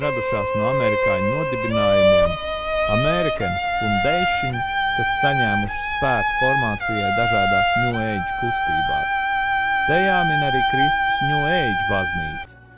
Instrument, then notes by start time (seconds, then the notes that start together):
violin
0.00 C5
1.70 D5
2.25 D#5
3.40 F5
4.52 G5
5.68 G#5
6.79 F5
7.92 G5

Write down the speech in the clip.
radušās no amerikāņu nodibinājumiem, American Foundation, kas saņēmuši spēku formācijai dažādās New Age kustībās. Te jāmin arī Kristus New Age baznīca,